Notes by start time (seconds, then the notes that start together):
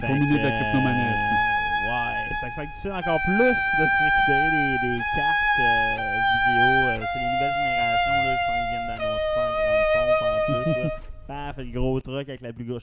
0.00 G#5
3.00 G5
4.99 G#5
5.97 G5
7.00 F5
8.98 D#5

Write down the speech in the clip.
pour miner de la crypto-monnaie. Ouais, ça, ça difficile encore plus de se récupérer des, des cartes euh, vidéo. euh, c'est les nouvelles générations, là, je pense qu'ils viennent d'annoncer ça en grande pompe en plus. là. Paf, le gros truck avec la plus grosse.